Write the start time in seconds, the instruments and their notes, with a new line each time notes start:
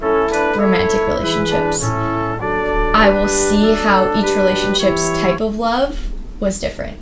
0.00 tuba A3, trombone C#4, horn E4, trumpet A4
0.30 trombone D4, trumpet B4
0.57 trombone E4, horn A4, trumpet C#5
1.19 tuba E3, horn G#4, trumpet B4
1.50 trombone D4
1.78 tuba A2, trombone C#4, horn E4, trumpet A4
2.39 tuba F#3, trombone D4, horn A4, trumpet D5
2.98 tuba G3, horn G4, trumpet B4
3.59 tuba F#3, horn A4, trumpet A4
4.19 tuba G3, horn G4, trumpet B4
4.50 tuba F#3
4.78 tuba E3, trombone E4, trumpet C#5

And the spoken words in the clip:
romantic relationships, I will see how each relationship's type of love was different.